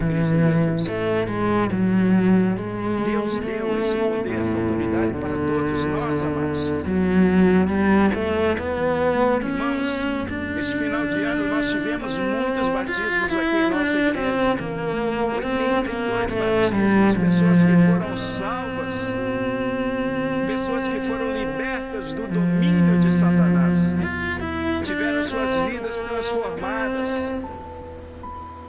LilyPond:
\new Staff \with { instrumentName = "cello" } { \time 4/4 \tempo 4 = 70 e4 a8 gis8 fis4 gis4 | a4 a,4 d2 | fis4 g8 a8 b4 cis'4 | d'2 c'4 f'8 e'8 |
d'8 c'8 ais4 c'8 ais8 a8 g8 | f4 c'2.~ | c'2 f2 | f'8 e'8 d'8 c'8 ais4 c'4 | }